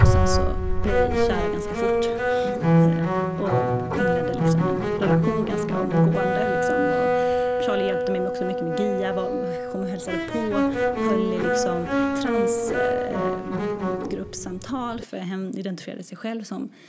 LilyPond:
\new Staff \with { instrumentName = "double bass" } { \time 4/4 \tempo 4 = 137 fis2 b8 ais8 gis4 | ais4 b4 e4 fis4 | b,4 b4 e8 fis8 gis8 e8 | a8 gis8 fis8 e8 b2~ |
b1~ | b2. e'8 dis'8 | cis'8 b8 a4 b4 cis'4 | ais4 b4 fis4 gis8 fis8 | }